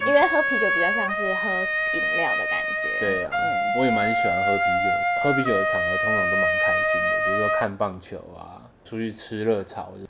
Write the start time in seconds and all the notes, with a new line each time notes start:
0.00 C#5
1.08 D#5
3.31 F5
5.44 D#5